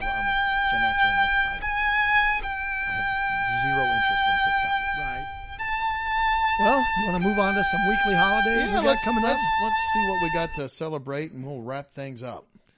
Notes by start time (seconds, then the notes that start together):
0.00 G5
1.61 G#5
2.42 G5
5.58 A5
7.21 G5
8.81 A5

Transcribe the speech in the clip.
I'm a Gen Xer, and I, I, I have zero interest in TikTok. Right. Well, you want to move on to some weekly holidays we got let's coming up? let's, Let's see what we got to celebrate, and we'll wrap things up.